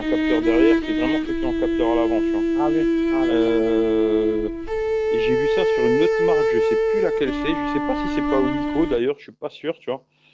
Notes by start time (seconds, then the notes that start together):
0.00 D#4
0.42 E4
0.82 D#4
1.25 E4
4.67 A4
7.24 D4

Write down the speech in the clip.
le capteur derrière, c'est vraiment ceux qui ont le capteur à l'avant, tu vois. Ah oui. Ah. Euh, j'ai vu ça sur une autre marque, je sais plus laquelle c'est. Je sais pas si c'est pas Wiko d'ailleurs, je suis pas sûr, tu vois.